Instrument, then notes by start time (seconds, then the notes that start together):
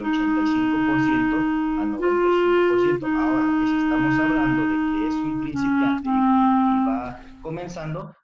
clarinet
0.00 D#4
1.99 F4
2.99 D#4
5.50 C#4
6.02 C4